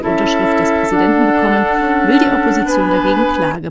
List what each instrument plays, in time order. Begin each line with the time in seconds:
0.00 bassoon C#4, clarinet E4, oboe A4, flute E5
0.90 bassoon D4, clarinet D4, flute F#5
1.79 bassoon C#4
2.64 bassoon B3, oboe B4, flute G#5